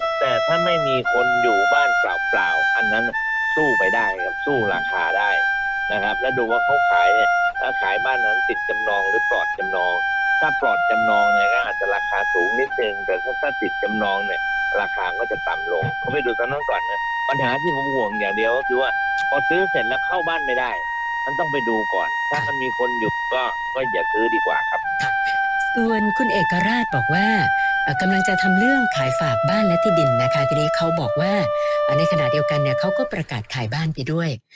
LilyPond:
\new Staff \with { instrumentName = "clarinet" } { \time 4/4 \tempo 4 = 58 e''4 f''4 g''4 a''4 | g''2~ g''16 f''4 g''8.~ | g''16 gis''4 g''4 f''4 gis''8.~ | gis''16 g''2.~ g''8. |
ais''4. gis''8 g''4. gis''8 | ais''2. a''4 | g''4 a''4 g''4 fis''4 | e''2 d''2 | }